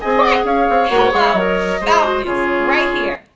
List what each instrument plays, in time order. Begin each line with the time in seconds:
0.00 bassoon C4, clarinet G#4, oboe D#5, flute G#5
0.22 flute F#5
0.44 bassoon C#4, oboe C#5, flute F5
0.69 bassoon C4
0.88 bassoon A#3, clarinet F#4, flute F#5
1.10 bassoon G#3, clarinet G#4, flute F5
1.32 bassoon F#3, clarinet A#4, flute D#5
1.80 bassoon G#3, clarinet G#4, oboe C5
2.03 clarinet F#4
2.22 bassoon C#3, clarinet F4, oboe G#4, flute C#5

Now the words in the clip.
Right. Hello, Falcons, right here.